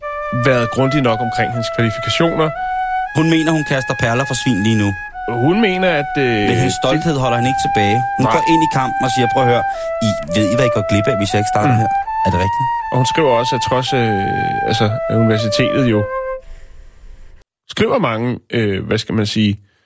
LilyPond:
\new Staff \with { instrumentName = "flute" } { \time 4/4 \tempo 4 = 117 d''4. e''8 fis''4 e''4~ | e''4 fis''4 gis''2~ | gis''2 fis''2~ | fis''2 g''2 |
a''4 g''2 e''4 | d''4 e''4 fis''4 g''8 a''8 | ais''4 a''2 g''4~ | g''4 e''4 d''4 c''4 | }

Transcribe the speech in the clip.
været grundige nok omkring hendes kvalifikationer. Hun mener, hun kaster perler for svin lige nu. Hun mener, at... Øh, Men hendes stolthed holder han ikke tilbage. Hun Nej. går ind i kampen og siger, prøv at høre, I, ved I, hvad I går glip af, hvis jeg ikke starter mm. her? Er det rigtigt? Og hun skriver også, at trods øh, altså, universitetet jo skriver mange, øh, hvad skal man sige,